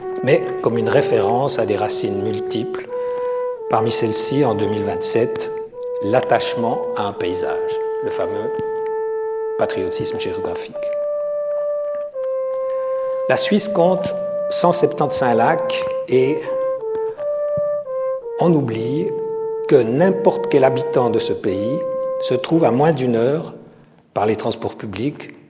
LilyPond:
\new Staff \with { instrumentName = "horn" } { \time 4/4 \tempo 4 = 84 fis'4 g'4 fis'2 | b'4 a'2. | b'2 a'2~ | a'2. d''4~ |
d''4 c''2 d''4~ | d''4 c''4. ais'8 c''8 a'8 | d''4 c''8 ais'8 a'2 | ais'2 c''4. ais'8 | }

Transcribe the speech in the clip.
mais comme une référence à des racines multiples. Parmi celles-ci, en 2027, l'attachement à un paysage le fameux patriotisme géographique. La Suisse compte 175 lacs et on oublie que n'importe quel habitant de ce pays se trouve à moins d'une heure par les transports publics